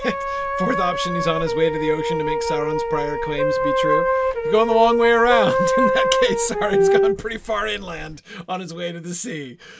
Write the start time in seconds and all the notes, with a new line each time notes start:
0.00 C#5
1.45 A#4
3.37 C5
4.34 A#4
5.29 C5
6.25 A#4
6.51 G#4
6.69 G4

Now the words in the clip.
Fourth option, he's on his way to the ocean to make Sauron's prior claims be true. He's going the long way around. In that case, sorry, he's gone pretty far inland on his way to the sea.